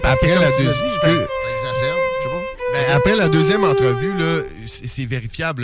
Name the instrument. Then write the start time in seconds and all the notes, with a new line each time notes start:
violin
0.00 C5
0.63 D5
1.27 C5
2.59 B4
3.20 G4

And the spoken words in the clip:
parce Après que, comme la tu ça- ça exacerbe, je sais pas. Ben, après la deuxième entrevue, là, c'est vérifiable.